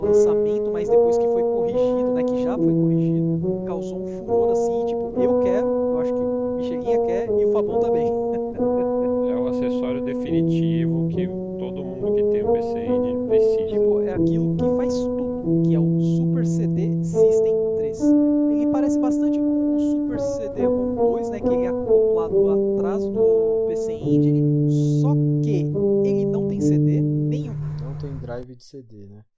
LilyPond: \new Staff \with { instrumentName = "tuba" } { \time 4/4 \tempo 4 = 70 gis4 ais4 b4 e4 | fis4 ais4 b2 | ais8 gis8 ais4 b2 | e4 fis4 gis8 ais8 b8 a8 |
gis8 e8 b4 e2 | a4 d'2~ d'8 cis'8 | b8 ais8 b8 a8 g4 a4 | d2 g4 d4 | }